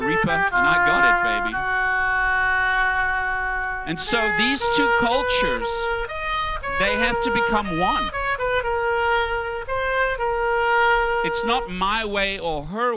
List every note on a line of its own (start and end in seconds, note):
0.00 0.25 A4
0.27 0.50 G4
0.50 1.51 F4
1.51 4.05 F#4
4.07 4.57 G#4
4.60 5.10 A#4
5.10 5.60 B4
5.60 6.08 A#4
6.08 6.58 D#5
6.62 6.86 C#5
6.86 7.10 B4
7.10 7.61 A#4
7.64 8.12 D#5
8.12 8.38 C#5
8.38 8.63 B4
8.63 9.64 A#4
9.67 10.18 C5
10.18 11.71 A#4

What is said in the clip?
Reaper, and I got it, baby. and so these two cultures, they have to become one. It's not my way or her